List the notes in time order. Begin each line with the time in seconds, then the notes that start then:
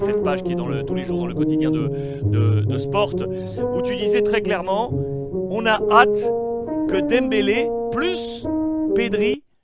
0.00 G#3
0.21 F#3
0.44 F3
0.65 C#3
0.88 F#3
1.07 F3
1.36 D#3
1.78 C#3
2.21 G#2
2.67 C#3
3.11 F#3
3.57 B3
3.99 G#3
4.43 F#3
4.90 C#3
5.31 F#3
5.79 G#3
6.22 A#3
6.66 D#4
6.90 D4
7.11 C4
7.52 A#3
8.44 D#4
8.88 G3
9.11 G#3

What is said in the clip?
cette page qui est dans le, tous les jours dans le quotidien de, de, de sport, où tu disais très clairement, on a hâte que Dembélé, plus Pedri